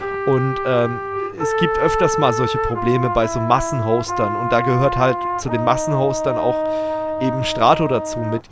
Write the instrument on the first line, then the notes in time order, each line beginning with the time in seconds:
trombone
0.00 G4
1.39 A4
2.74 F4
3.19 E4
4.07 F4
5.47 D#4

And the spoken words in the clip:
und ähm, es gibt öfters mal solche Probleme bei so Massenhostern und da gehört halt zu den Massenhostern auch eben Strato dazu mit